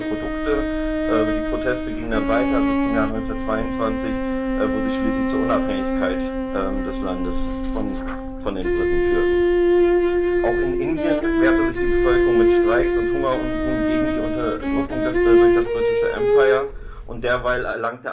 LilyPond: \new Staff \with { instrumentName = "viola" } { \time 4/4 \tempo 4 = 115 dis'1 | cis'2 c'2~ | c'1~ | c'1~ |
c'8 f'2.~ f'8~ | f'4 d'8 e'4 f'4.~ | f'4. dis'2~ dis'8 | cis'8 dis'8 f'4 ais'4 gis'4 | }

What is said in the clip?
Produkte. Äh, die Proteste gingen dann weiter bis zum Jahr 1922, äh, wo sie schließlich zur Unabhängigkeit ähm, des Landes von, von den Briten führten. Auch in Indien wehrte sich die Bevölkerung mit Streiks und Hungerunruhen gegen die Unterdrückung des, äh, durch das britische Empire und derweil erlangte